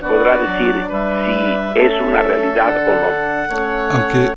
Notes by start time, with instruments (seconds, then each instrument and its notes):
0.00 bassoon B3, horn D4, oboe F#4, clarinet D5
0.46 bassoon F#3
0.88 bassoon G3, oboe B4, clarinet E5
1.76 bassoon A3, horn C#4, oboe A4
2.60 bassoon D3, horn D4, clarinet F#5
3.48 bassoon A3, horn C#4, oboe C#5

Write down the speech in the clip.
podrá decir si es una realidad o no. Aunque